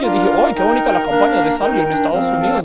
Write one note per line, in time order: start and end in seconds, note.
0.00 0.54 D4
0.00 0.52 F4
0.00 2.38 A#4
0.00 0.54 F5
0.54 1.06 D#4
0.54 1.08 D#4
0.54 1.05 G5
1.05 1.60 A#3
1.05 1.60 D4
1.05 1.57 F5
1.59 2.10 D#3
1.59 1.87 D#4
1.59 2.11 G5
1.88 2.12 D4
2.10 2.61 F3
2.10 2.61 C4
2.10 2.61 F5
2.40 2.61 A4